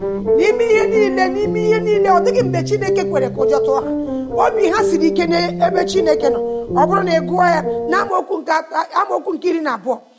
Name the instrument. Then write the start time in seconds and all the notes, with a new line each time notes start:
tuba
0.00 G3
0.25 A3
0.49 B3
0.74 G3
0.93 C4
1.43 F3
1.92 G3
2.38 C3
2.83 G3
3.36 A3
3.81 D4
4.05 C4
4.30 A#3
4.50 A3
4.78 G3
5.23 F3
5.69 G3
5.95 A3
6.19 A#3
6.69 F3
7.63 A#3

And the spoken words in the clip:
N'ime ihe niile n'ime ihe niile ọ dịghị mgbe chineke kwere ka ụjọ tụọ ha. Obi ha siri ike n'ebe chineke nọ. Ọ bụrụ na ị gụọ ya na amaokwu nke iri na abụọ.